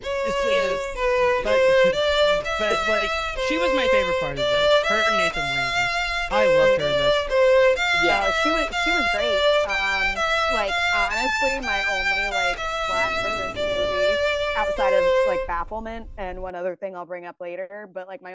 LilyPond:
\new Staff \with { instrumentName = "violin" } { \time 4/4 \tempo 4 = 124 cis''2 b'4 c''4 | d''4 e''2 c''4~ | c''4 d''4 e''4 f''4~ | f''4 c''4 d''4 c''4 |
f''4 e''4 f''4 d''4 | g''4 e''4 f''4 a''4 | g''4. f''8 e''2 | d''2~ d''8 c''4. | }